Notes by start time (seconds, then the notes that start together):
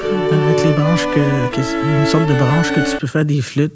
0.00 D3 F#4 A4 D5
0.74 B3 D4 B4
1.51 C#4 E4 A4 E5
2.28 D4 F#5
2.64 C#4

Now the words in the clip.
avec les branches, que, que- une sorte de branche que tu peux faire des flûtes.